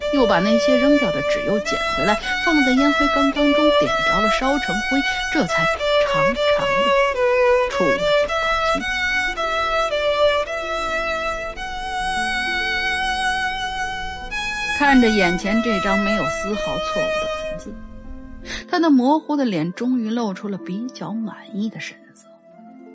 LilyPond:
\new Staff \with { instrumentName = "violin" } { \time 4/4 \tempo 4 = 109 d''2. e''4 | fis''4 e''4 d''4 e''4 | fis''2 e''8 d''8 cis''8 d''8 | cis''4 b'4 cis''8 d''8 e''4 |
fis''4 e''4 d''4 e''4~ | e''4 fis''2.~ | fis''2 gis''4 fis''4 | e''2 dis''2 | }